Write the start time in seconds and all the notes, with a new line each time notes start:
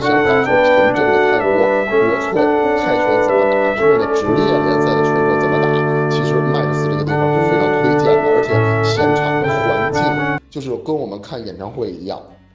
0.00 D4 F#4 A4 F#5
0.24 C4 E4
0.45 B3 D4 B4 G5
0.94 A3 F#4 F#5
1.39 G3 B4 E5
1.89 A3 C#4 A4
2.33 D4 F#5
2.62 C#4
2.82 B3 B4
3.05 A3
3.28 G3 E5
3.77 A3 C#4 A4
4.00 D5
4.23 D3 A3 F#4
7.07 D4 A4 F#5
7.33 E3
7.56 F#3
7.80 D3
8.05 A3 E5
8.47 A2 C#4
8.96 D3 D4 F#5
9.42 C#3 E4 G5
9.92 D3 D4 F#5
10.18 C#4